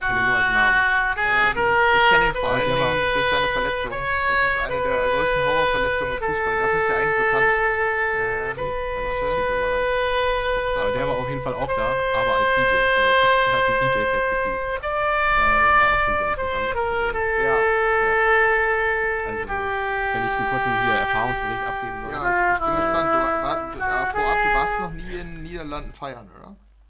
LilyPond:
\new Staff \with { instrumentName = "oboe" } { \time 4/4 \tempo 4 = 77 fis'4. gis'8 ais'4 b'4~ | b'4 cis''4 b'2 | a'2. b'4~ | b'2. c''4~ |
c''2. d''4~ | d''4 c''8 ais'8 a'2~ | a'4 g'2.~ | g'8 f'8 e'4. fis'8 gis'4 | }